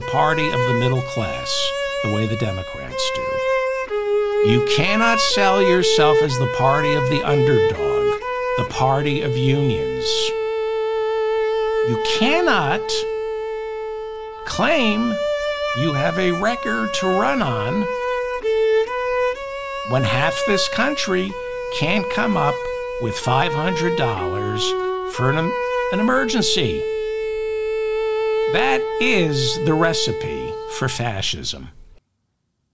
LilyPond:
\new Staff \with { instrumentName = "violin" } { \time 4/4 \tempo 4 = 62 b'4 cis''2 c''4 | gis'4 cis''8 b'8 a'8 b'4 a'8 | gis'8 b'8 a'2.~ | a'2. d''4~ |
d''4 cis''4 b'4 a'8 b'8 | cis''2 b'2 | ais'4 fis'4 b'4 a'4~ | a'1 | }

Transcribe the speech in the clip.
party of the middle class the way the Democrats do. You cannot sell yourself as the party of the underdog, the party of unions. You cannot claim you have a record to run on when half this country can't come up with $500 for an, an emergency. That is the recipe for fascism.